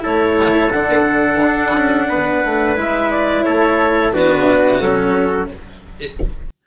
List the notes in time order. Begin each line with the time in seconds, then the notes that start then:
0.00 A3 E4 A4 C#5
0.71 D3 D4 F#5
1.38 D4
1.72 C#4
2.08 B3 B4
2.44 A3
2.76 G#3 E4 E5
3.10 D5
3.43 A3 A4 C#5
4.12 B3 D4 F#4 B4
4.80 F#3 C#4 A4